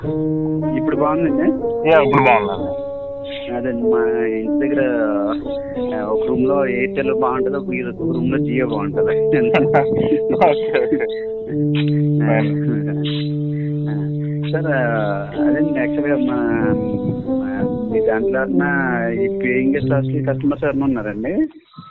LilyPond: \new Staff \with { instrumentName = "tuba" } { \time 4/4 \tempo 4 = 94 dis4 dis'8 cis'8 c'8 ais8 gis4 | cis'2 a4 d'4~ | d'8 cis'8 b8 a8 g4 a8 g8 | fis8 e8 d4 a2~ |
a2 d2~ | d1 | d'2 b4 c'8 b8 | a8 g8 f4 g4 c4 | }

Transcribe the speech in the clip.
ఇప్పుడు బాగుందండి? యా ఇప్పుడు బాగుందండి. అదే మా ఇంటి దగ్గర ఒక రూమ్లో ఎయిర్టెల్ బాగుంటుంది ఒక రూమ్లో జియో బాగుంటుంది. సార్ ఆ, అదేండి యాక్చువల్గా మా మా- దాంట్లో ఉన్న ఈ పేయింగ్ గెస్ట్ హాస్టల్ కస్టమర్స్ ఎవరైనా ఉన్నారండి?